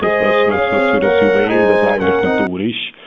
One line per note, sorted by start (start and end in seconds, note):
0.00 0.50 G#3
0.00 1.00 G#4
0.00 0.52 C5
0.00 0.50 D#5
0.50 0.74 C#4
0.50 1.50 C#5
0.50 1.00 F5
0.74 0.99 C4
1.00 1.49 A#3
1.00 1.47 A#4
1.00 1.49 F#5
1.47 1.98 G#3
1.47 1.97 D#4
1.47 1.96 C5
1.47 1.99 G#5
1.96 2.24 A#3
1.96 2.24 C#4
1.96 2.46 A#4
1.96 2.47 F#5
2.24 2.47 C4
2.24 2.47 D#4